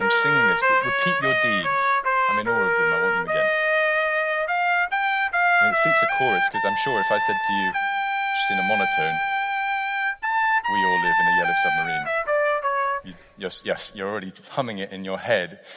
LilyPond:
\new Staff \with { instrumentName = "trumpet" } { \time 4/4 \tempo 4 = 147 ais'4. c''8 cis''4 dis''4 | cis''4 c''4 ais'2 | dis''2. f''4 | g''4 f''4 e''4 g''4 |
a''2. g''4~ | g''1~ | g''4 a''4 ais''4 a''4 | g''4 fis''8 e''8 d''4 cis''4 | }